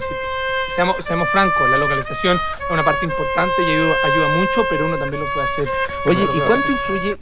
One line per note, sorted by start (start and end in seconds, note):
0.00 1.02 C5
1.05 2.04 D5
2.04 2.55 D#5
2.59 3.08 C#5
3.08 5.11 C5
5.11 5.62 C#5
5.64 5.88 C5
5.88 7.15 C#5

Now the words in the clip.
sí. Seamos, seamos francos, la localización es una parte importante y ayuda, ayuda mucho, pero uno también lo puede hacer. Oye, ¿y cuánto influye?